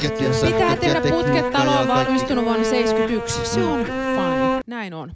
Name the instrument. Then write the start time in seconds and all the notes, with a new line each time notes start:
cello
0.00 A3
0.76 B3
1.52 C4
2.32 A3
3.09 A#3
3.87 C4